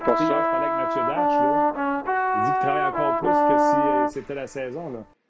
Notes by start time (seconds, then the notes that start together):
0.00 E4
1.15 D4
1.75 C#4
2.06 F#4
2.93 E4
3.24 D4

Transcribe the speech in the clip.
hier, je parlais avec Mathieu Darche. Là. Il dit qu'il travaille encore plus que si euh, c'était la saison. Là.